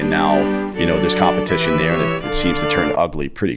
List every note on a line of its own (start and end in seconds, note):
0.00 0.73 G3
0.00 0.74 B3
0.00 0.73 D4
0.00 0.73 G4
0.73 1.47 F#3
0.73 1.49 D4
0.73 1.47 A4
0.73 1.46 D5
1.46 2.21 E3
1.46 2.23 G4
1.46 1.84 B4
1.46 2.21 E5
1.87 2.20 C#5
2.20 2.96 D3
2.20 2.96 A4
2.20 2.94 D5
2.20 2.95 F5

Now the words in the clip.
and now you know there's competition there and it, it seems to turn ugly pretty